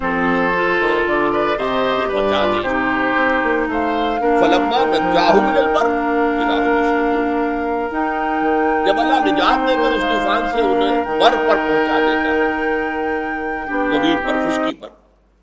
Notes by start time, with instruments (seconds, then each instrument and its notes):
0.00 bassoon F3, clarinet C4, oboe A4, flute C5
0.54 clarinet F4
0.80 bassoon D#3
1.06 bassoon D3, flute D5
1.32 oboe B4
1.57 bassoon C3, clarinet G4, oboe C5, flute D#5
2.08 bassoon G2, oboe B4, flute D5
2.40 clarinet F4
2.62 bassoon C3, clarinet D#4, oboe G4, flute C5
3.16 bassoon C4
3.42 bassoon A#3
3.67 bassoon A3, oboe C5, flute F5
4.19 bassoon A#3, clarinet D4, oboe A#4
4.74 bassoon D#3, clarinet D#4, flute G5
5.00 bassoon F3
5.27 bassoon G3
5.51 bassoon D#3
5.78 bassoon A#3, clarinet D4, flute F5
7.90 clarinet D#4, bassoon D#4, flute G5
8.41 bassoon D#3
8.98 bassoon D#4
9.20 bassoon D4
9.47 bassoon C4, oboe C5
9.74 bassoon A#3
9.98 bassoon G#3, flute F5
10.51 bassoon A#3, clarinet D4, oboe A#4
11.04 bassoon D#3, clarinet D#4, flute G5
13.66 bassoon B3, clarinet D4, oboe G4
13.92 flute F5
14.21 bassoon C4, clarinet D#4, flute D#5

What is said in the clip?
بندگی کریں گے۔ اے اللہ، بخش، ہمیں بچا دے اس طوفان سے۔ فلما نجاہم البر راہم یشرکون جب اللہ نجات دے کر اس طوفان سے انہیں بر پر پہنچا دیتا ہے، زمین پر، خشکی پر،